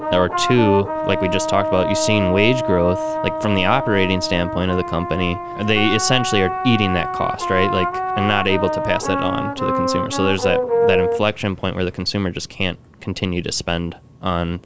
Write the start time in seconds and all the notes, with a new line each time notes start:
0.00 D#4
0.32 F4
0.56 D4
0.86 D#4
4.67 F4
5.75 F#4
7.40 F4
7.92 F#4
8.47 D#4
9.03 C#4
9.56 C4
10.09 C#4
10.40 B3
10.66 A#3